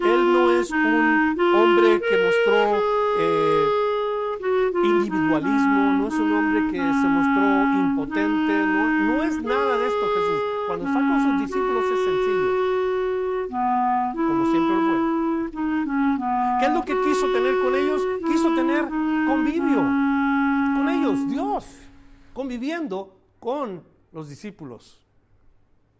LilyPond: \new Staff \with { instrumentName = "clarinet" } { \time 4/4 \tempo 4 = 89 f'4 dis'4 f'4 ais'4 | gis'2~ gis'8 fis'8 f'8 dis'8 | cis'4 dis'4 cis'2 | dis'2 gis'2 |
cis'4 fis'2. | b4 e'2 dis'8 cis'8 | b4 fis'2 e'4 | dis'4 cis'2. | }